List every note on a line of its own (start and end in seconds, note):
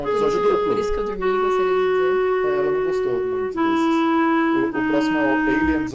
0.03 1.18 G#4
1.18 3.53 F#4
3.53 4.71 E4
4.71 5.89 D#4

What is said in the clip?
um episódio por duplo. Eu, por isso que eu dormi, gostaria de dizer. É, ela não gostou muito desses. O, o, próximo é o Aliens